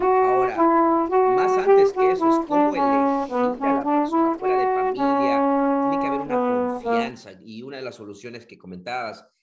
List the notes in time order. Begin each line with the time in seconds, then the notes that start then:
0.00 F#4
0.55 E4
1.08 F#4
1.63 G4
1.93 F#4
2.17 E4
2.47 D4
2.73 C#4
3.29 B3
3.58 C#4
3.82 D4
4.08 E4
4.39 F#4
4.93 C#4
6.26 B3
6.81 A#3